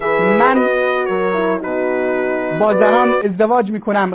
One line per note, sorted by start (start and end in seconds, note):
0.00 0.49 E3
0.00 0.53 G#4
0.00 1.07 B4
0.00 0.53 E5
0.53 1.07 B3
0.53 1.33 F#4
0.53 1.05 D#5
1.05 1.62 F#3
1.05 1.59 A#4
1.05 1.59 C#5
1.33 1.58 E4
1.58 2.68 B2
1.58 2.65 D#4
1.58 2.66 F#4
1.58 2.69 B4
2.68 3.21 B3
2.68 3.22 F#4
2.68 3.22 B4
2.68 3.22 D5